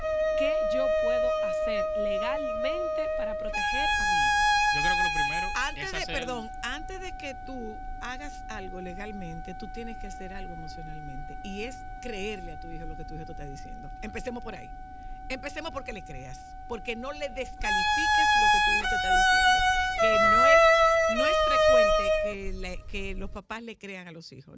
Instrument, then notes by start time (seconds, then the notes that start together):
violin
0.00 D#5
3.53 G#5
5.87 F#5
17.64 G#5
18.83 F#5
19.98 E5
21.15 D#5